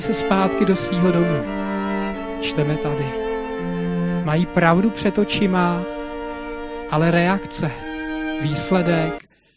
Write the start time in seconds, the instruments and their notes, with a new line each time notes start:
0.00 cello A3, viola C#4, violin A4 F5
0.35 violin G4 E5
0.72 cello A#3, viola D4, violin F4 D5
1.07 cello A3
1.43 cello G3, violin A#4 E5
2.13 cello A3, viola C#4, violin A4
2.51 violin F5
2.84 viola C4
3.58 cello F3
4.27 cello A#3, viola D4, violin A#4
7.77 viola D#4, cello D#4, violin G5
8.49 cello A#3, viola D4, violin F5
8.86 violin G#4